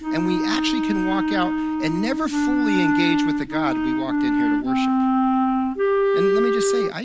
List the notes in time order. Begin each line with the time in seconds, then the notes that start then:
0.00 D#4
2.28 D4
3.47 D#4
4.05 D4
4.62 C4
5.75 G4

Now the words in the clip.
and we actually can walk out and never fully engage with the God we walked in here to worship. And let me just say, I